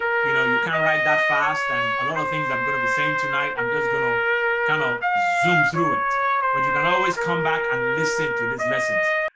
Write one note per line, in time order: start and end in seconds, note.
0.00 0.70 A#4
0.72 1.41 D#5
1.41 2.12 C#5
2.14 3.56 C5
3.56 4.99 A#4
5.01 5.72 F5
5.74 6.41 C#5
6.41 7.13 C5
7.16 8.58 A#4
8.58 9.28 D#5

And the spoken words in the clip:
you know you can't write that fast, and a lot of things I'm going to be saying tonight, I'm just going to kind of zoom through it. But you can always come back and listen to these lessons,